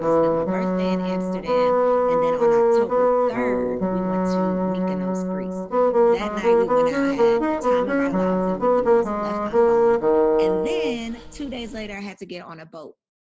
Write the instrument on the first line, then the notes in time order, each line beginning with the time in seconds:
bassoon
0.00 E3
0.45 F#3
1.45 B3
2.38 A#3
2.88 B3
3.32 B2
3.80 F#3
5.69 B3
5.92 A#3
6.19 G#3
6.42 A#3
6.67 B3
6.90 C#4
7.17 A#3
7.39 D#4
7.61 B3
7.86 C#4
8.12 F#3
8.59 B3
8.84 A#3
9.03 G#3
9.52 A#3
10.00 D#3